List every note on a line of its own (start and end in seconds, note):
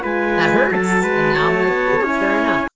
0.00 0.70 G#3
0.00 0.67 F4
0.00 0.69 B4
0.00 0.71 G#5
0.70 1.02 F#3
0.70 2.01 F#4
0.70 1.02 A4
0.70 2.05 A5
1.02 1.35 G#3
1.02 1.34 B4
1.34 1.68 A3
1.34 2.68 C#5
1.68 2.01 B3
2.01 2.67 C#4
2.01 2.68 E4
2.01 2.68 G#5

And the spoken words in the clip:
that hurts. And now I'm like, yeah, fair enough.